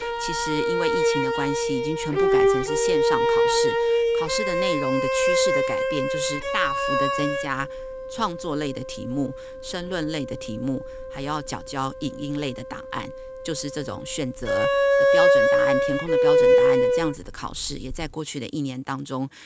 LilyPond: \new Staff \with { instrumentName = "violin" } { \time 4/4 \tempo 4 = 112 ais'1 | g'4 ais'2. | c''1 | cis''2 c''2~ |
c''1~ | c''1~ | c''2. cis''4~ | cis''2 b'2 | }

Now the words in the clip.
其实因为疫情的关系，已经全部改成是线上考试。考试的内容的趋势的改变，就是大幅的增加创作类的题目、申论类的题目，还要缴交影音类的档案。就是这种选择的标准答案、填空的标准答案的这样子的考试，也在过去的一年当中，